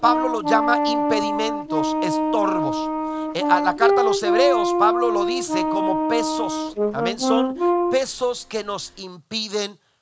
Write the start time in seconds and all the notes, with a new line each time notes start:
0.00 D#4
0.40 D4
1.66 D#4
3.36 D4
3.77 G4
4.19 F4
5.45 D#4
6.73 G#3
6.95 A#3
7.18 C4
7.56 F4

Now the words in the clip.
Pablo lo llama impedimentos, estorbos. Eh, a la carta a los hebreos, Pablo lo dice como pesos. Amén. Son pesos que nos impiden